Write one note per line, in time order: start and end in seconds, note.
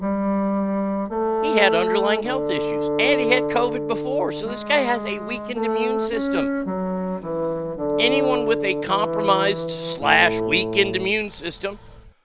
0.00 1.09 G3
1.09 2.20 A3
2.23 4.44 D3
4.44 5.54 G#3
5.54 6.10 A3
6.10 6.65 C#4
6.65 7.21 F#3
7.21 7.76 E3
7.76 8.85 D3
8.85 9.96 E3
9.99 11.10 A2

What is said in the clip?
he had underlying health issues and he had COVID before. So this guy has a weakened immune system. Anyone with a compromised slash weakened immune system,